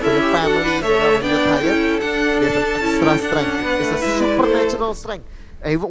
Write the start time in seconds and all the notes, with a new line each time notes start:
0.00 C#4 E4 A4 E5
0.20 G4
0.41 D4 F#4 A4 F#5
0.61 D4 B4
0.81 A3 A4 C#5 E5
1.21 B3 D4 D5 G5
1.60 C#4 E4 A4
2.00 D4 F#5
2.41 A5
2.80 C#4 E4
3.01 G5
3.20 D4 F#5
3.39 C#4
3.61 B3 B4
3.80 A3
4.00 G#3 E4 E5
4.20 D5
4.41 A3 A4 C5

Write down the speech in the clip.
for your family, that when you're tired, there's an extra strength. It's a supernatural strength. And even